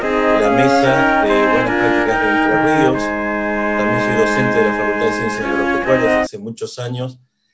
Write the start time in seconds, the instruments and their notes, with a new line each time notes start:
0.00 cello C4, horn D#4, trumpet G#4, flute D#5
0.43 horn C#4, cello C#4, flute F5
0.83 horn D#4, trumpet A#4, flute G5
1.27 cello C4, trumpet C5, flute G#5
1.66 cello D4, horn F4, trumpet A#4
2.07 cello D#4, horn D#4, flute G5
2.52 cello D#3
2.93 cello G#3, trumpet C5, flute G#5
5.40 cello C#4, horn F4, trumpet C#5
5.84 cello C4, horn D#4, trumpet D#5
6.03 flute F#5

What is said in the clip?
la mesa de buenas prácticas de Entre Ríos. También soy docente de la Facultad de Ciencias Agropecuarias hace muchos años,